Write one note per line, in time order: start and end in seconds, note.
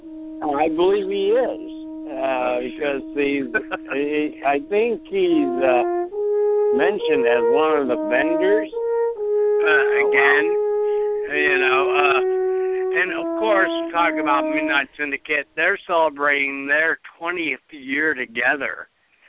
0.00 5.22 D#4
5.22 6.08 F4
6.11 6.98 G#4
6.99 7.81 A#4
7.81 8.68 D#4
8.72 9.15 A#4
9.16 11.32 G#4
11.32 13.05 F#4
13.05 13.92 E4
13.93 14.80 D#4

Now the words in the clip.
I believe he is. Uh, Oh, because he's, he, I think he's uh, mentioned as one of the vendors. uh, Oh, wow. again. You know, uh, and of course, we talk about Midnight Syndicate. They're celebrating their 20th year together